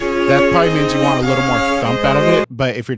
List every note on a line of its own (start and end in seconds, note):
0.00 0.61 C#4
0.00 0.61 F4
0.00 1.22 G#4
0.00 0.62 C#5
0.61 1.23 C4
0.61 1.22 D#4
0.61 1.22 D#5
1.22 1.84 C#4
1.22 2.14 G#4
1.22 1.84 C#5
1.22 1.83 F5
1.84 2.44 G#3
1.84 2.44 C5
1.84 2.44 D#5
2.16 2.44 F#4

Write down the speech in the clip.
that probably means you want a little more thump out of it but if you're